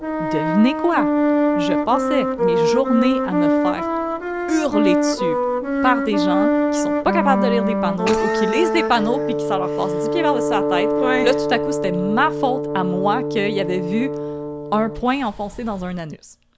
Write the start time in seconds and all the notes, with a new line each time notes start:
0.00 D#4
0.92 D4
1.89 C4
2.37 A#3
2.82 C4
3.30 D4
3.75 E4
4.20 F4
4.70 D4
5.16 B3
5.61 C#4
6.11 D4
7.05 G3
7.96 A3
8.91 D3